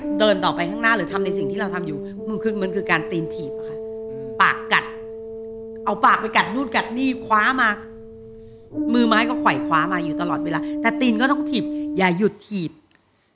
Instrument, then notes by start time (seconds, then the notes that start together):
tuba
0.00 D4
1.08 G3
2.16 A3
8.74 D4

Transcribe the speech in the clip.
เดินต่อไปข้างหน้าหรือทำในสิ่งที่เราทำอยู่มันคือมันคือการตีนถีบอะค่ะปากกัดเอาปากไปกัดนู่นกัดนี่คว้ามามือไม้ก็ไขว่คว้ามาอยู่ตลอดเวลา แต่ตีนก็ต้องถีบอย่าหยุดถีบ